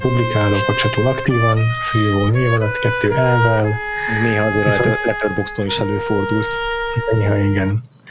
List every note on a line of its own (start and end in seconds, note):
0.00 1.27 C5
1.29 1.55 D5
1.55 2.33 D#5
2.33 2.59 C#5
2.60 3.09 B4
3.09 3.61 A#4
3.63 5.67 G#4
5.67 7.74 A#4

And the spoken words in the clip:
publikálok, ott se túl aktívan, Freevo név alatt, kettő elvel. Néha azért a Letterboxdon is előfordulsz. Néha igen.